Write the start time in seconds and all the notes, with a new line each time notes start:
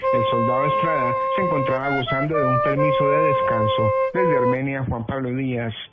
0.01 C5
1.81 F5
2.05 E5
2.32 D5
2.75 C5
4.12 B4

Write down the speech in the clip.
El soldado Estrada se encontraba gozando de un permiso de descanso. Desde Armenia, Juan Pablo Díaz,